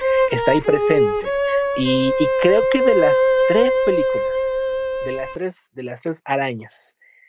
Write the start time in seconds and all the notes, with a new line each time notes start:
0.00 C5
0.30 A#4
0.64 G#4
1.24 C#5
1.84 C5